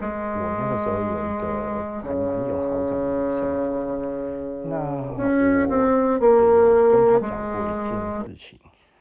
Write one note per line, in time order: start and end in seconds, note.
0.00 2.03 G#3
2.03 5.13 C#3
5.16 5.68 C#4
5.68 6.20 C4
6.20 7.20 A#3
7.20 8.24 G#3